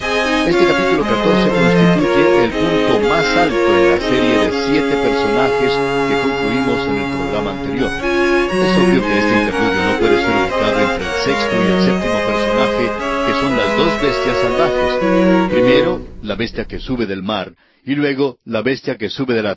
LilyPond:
<<
  \new Staff \with { instrumentName = "violin" } { \time 4/4 \tempo 4 = 120 gis''4 f''4 dis''4 f''8 dis''8 | cis''4 dis''4 f''4 cis''4 | dis''4 f''2.~ | f''2.~ f''8 fis''8 |
gis''4 ais''4 gis''4 fis''4 | f''4 dis''8 f''8 fis''8 f''8 dis''4~ | dis''2 e''2~ | e''4 dis''4 cis''4 b'4 | }
  \new Staff \with { instrumentName = "violin" } { \time 4/4 dis''4 cis''4 c''2 | ais'4 gis'2 ais'4 | gis'1~ | gis'1 |
cis''2 c''4 ais'4 | gis'8 ais'8 c''4 cis''2 | c''2 cis''4 b'4 | cis''4. b'4 ais'8 fis'4 | }
  \new Staff \with { instrumentName = "viola" } { \time 4/4 gis'8 dis'8 f'8 fis'8 gis'4 a'4 | f'4 dis'4 cis'8 dis'8 f'4 | dis'4 cis'2.~ | cis'1 |
f'4 fis'8 f'8 dis'4 cis'8 dis'8 | f'8 fis'8 gis'4 ais'2 | gis'1 | fis'2 e'4 dis'4 | }
  \new Staff \with { instrumentName = "cello" } { \time 4/4 c'4 cis'4 gis8 fis8 f4 | ais4 c'4 cis'8 c'8 ais4 | c'4 cis'2 cis4~ | cis1 |
cis'4 fis4 gis4 ais8 c'8 | cis'4 c'4 ais8 gis8 fis4 | gis2 cis'4 gis4 | ais4 b4 fis4 b,4 | }
>>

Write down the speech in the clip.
Este capítulo 14 constituye el punto más alto en la serie de siete personajes que concluimos en el programa anterior. Es obvio que este interludio no puede ser ubicado entre el sexto y el séptimo personaje, que son las dos bestias salvajes. Primero, la bestia que sube del mar, y luego la bestia que sube de la